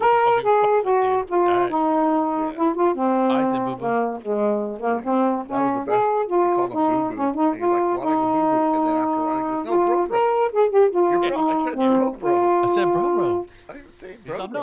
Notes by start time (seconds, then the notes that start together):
0.00 A#4
0.41 G#4
0.82 F#4
1.28 F4
1.68 D#4
2.54 E4
2.74 F4
2.95 C4
3.79 A#3
4.21 G#3
4.80 A#3
5.03 C4
5.45 C#4
5.86 G#4
6.26 F4
6.71 D#4
7.13 C#4
7.34 D#4
7.57 F4
7.99 D#4
9.66 F4
10.09 A#4
10.52 G#4
10.69 G4
10.90 F4
11.32 D#4
11.74 C4
12.20 F4